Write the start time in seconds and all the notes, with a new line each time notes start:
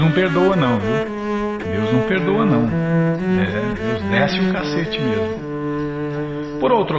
0.00 D4
0.26 C#4
0.54 B3
0.80 A3
1.06 G#3
1.62 A3
2.13 D3
2.70 E3
3.18 F#3
3.49 G#3
3.77 A3
4.01 G3
4.30 F#3
4.58 D3
4.84 A3
5.36 D3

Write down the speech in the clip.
não perdoa não, viu? Deus não perdoa não. É, Deus desce o cacete mesmo. Por outro